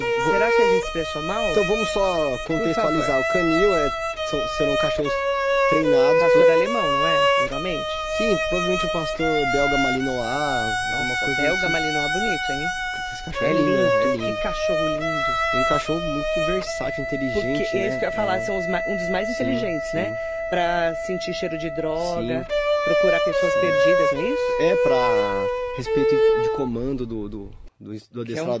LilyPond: \new Staff \with { instrumentName = "violin" } { \time 4/4 \tempo 4 = 72 ais'4 dis''2 e''4~ | e''4 dis''4 cis''4 b'4 | cis''4 dis''2 f''4 | fis''1 |
cis''4 dis''4 e''4 dis''4 | e''1~ | e''2. d''4 | cis''4 b'2 a'4 | }